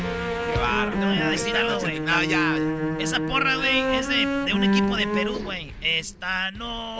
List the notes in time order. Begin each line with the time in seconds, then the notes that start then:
0.00 A#3
0.69 G#3
0.94 G3
1.16 D#3
1.35 A#3
1.84 D#3
3.62 C4
4.03 C#4
4.50 G3
4.96 G#3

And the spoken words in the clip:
qué baro. Te voy a decir algo, güey. No, ya, ya. Esa porra, güey, es de, de, un equipo de Perú, güey. Esta no.